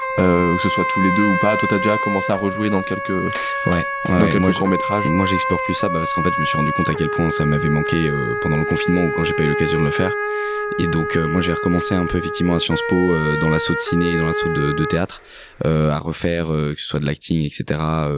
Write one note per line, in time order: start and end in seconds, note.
0.00 2.31 C5
2.33 4.64 C#5
4.65 5.78 C5
5.78 6.93 C#5
6.94 12.70 G#4
12.70 13.85 A#4
13.86 15.02 G#4